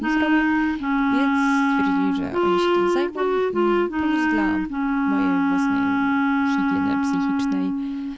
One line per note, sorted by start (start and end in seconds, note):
0.00 0.78 D#4
0.79 2.31 C#4
2.31 3.09 F4
3.14 3.52 F#4
3.52 3.89 F4
3.89 4.66 D#4
4.69 8.16 C#4